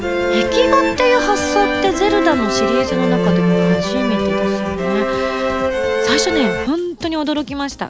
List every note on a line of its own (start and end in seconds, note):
0.00 0.96 A3
0.00 0.48 F4
0.00 0.96 C5
0.00 0.48 F5
0.50 0.97 E4
0.50 0.95 A5
0.95 1.92 B3
0.95 1.91 D4
0.95 1.89 D5
0.95 1.91 G5
1.89 2.89 C4
1.89 2.37 E4
1.89 3.80 C5
1.89 2.86 E5
2.37 2.85 G4
2.85 3.82 F3
2.85 3.81 A4
2.85 4.76 D5
3.81 4.78 G3
3.81 5.72 G4
3.81 4.77 B4
4.77 5.73 C4
4.77 6.67 C5
4.77 5.70 E5
5.70 6.67 A3
5.70 6.67 A4
5.70 6.65 F#5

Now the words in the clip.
壁画っていう発想ってゼルダのシリーズの中でも初めてですよね。最初ね本当に驚きました。